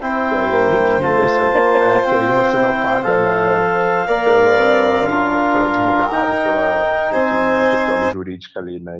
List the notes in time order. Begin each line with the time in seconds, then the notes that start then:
0.00 C4 E4 C5 G5
0.50 A#3
1.01 A3 F4 A5
1.51 A#3
2.04 C4 G5
2.54 E4
3.02 F3 A4 F5
4.06 A#3 A#4 D5
4.56 C4
5.07 D4 F4 A#4
6.10 D#4 G5
7.11 C4 C5 G#5